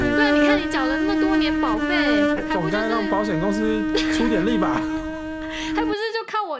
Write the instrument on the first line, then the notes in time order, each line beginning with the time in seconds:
cello
0.00 D4
0.58 D#4
1.77 D4
2.40 D#4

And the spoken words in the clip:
对，你看你缴了那么多年保费，还不就是让保险公司出点力吧？还不是就靠我？